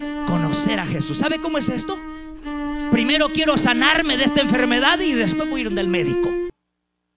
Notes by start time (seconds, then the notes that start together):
0.00 D4
0.80 D#4
2.44 D4
3.25 D#4
4.05 D4
4.85 D#4
5.69 F4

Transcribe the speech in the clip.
conocer a Jesús. ¿Sabe cómo es esto? Primero quiero sanarme de esta enfermedad y después voy a ir donde el médico.